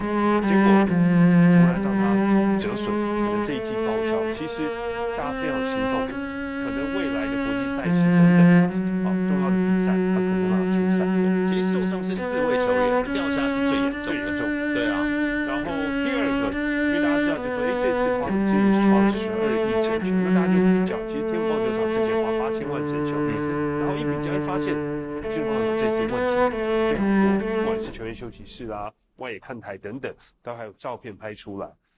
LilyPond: \new Staff \with { instrumentName = "cello" } { \time 4/4 \tempo 4 = 69 gis8 g8 f4 g4 gis4 | a4 ais4 c'4 cis'4~ | cis'4 f4 fis2~ | fis2 b4 cis'4 |
d'2 cis'4 d'4 | b4 g4 a4 fis4 | a2 d2~ | d4 a4 b8 a8 g8 a8 | }